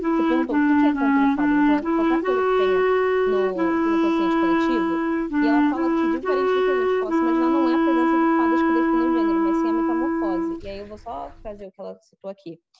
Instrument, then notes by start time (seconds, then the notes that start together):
clarinet
0.00 E4
0.50 D4
0.93 C#4
1.36 D4
1.82 E4
2.22 F#4
3.55 E4
5.29 D4
5.74 E4
6.22 F#4
7.07 E4